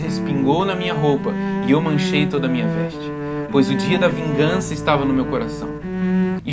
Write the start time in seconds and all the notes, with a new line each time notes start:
0.00 A2
0.61 A3
1.17 G3
1.74 F#3
2.34 E3
2.92 D3
3.50 G3
4.11 A3
4.64 D3
5.83 F#3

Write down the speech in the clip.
respingou na minha roupa e eu manchei toda a minha veste. Pois o dia da vingança estava no meu coração e